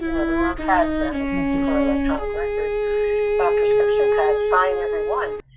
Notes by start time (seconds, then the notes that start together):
0.00 E4
0.58 D#4
1.12 C#4
2.17 G#4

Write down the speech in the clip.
You know, they were on pads then. This was Mhm. before electronic records. Uh, prescription pads, sign every one.